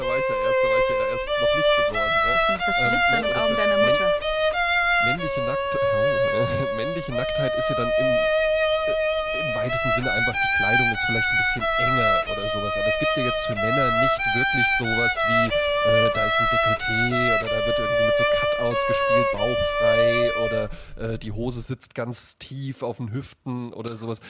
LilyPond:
\new Staff \with { instrumentName = "violin" } { \time 4/4 \tempo 4 = 93 c''2 d''4 e''4 | f''4 d''4. dis''8 f''4 | cis''2. dis''4~ | dis''2. e''8 fis''8 |
g''4 fis''4 e''4 dis''4~ | dis''4 e''4 g''4 fis''8 e''8 | d''4 e''4 fis''8 e''8 d''4~ | d''4 cis''4 d''2 | }